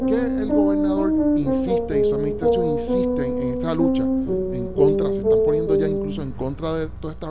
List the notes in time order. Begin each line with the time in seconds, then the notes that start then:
0.00 C4
0.49 D4
0.96 D#4
1.17 D4
1.45 C4
1.67 A#3
1.90 G#3
2.41 A#3
2.87 B3
3.78 C4
4.26 F#3
4.76 G3
5.23 A3
5.66 G3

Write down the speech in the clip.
qué el gobernador insiste y su administración insisten en esta lucha? en contra, se están poniendo ya incluso en contra de todas estas